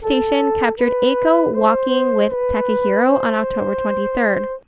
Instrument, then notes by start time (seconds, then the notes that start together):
horn
0.02 A4
0.78 B4
1.53 C5
2.30 B4
3.06 C5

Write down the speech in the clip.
station captured Eiko walking with Takahiro on October 23rd.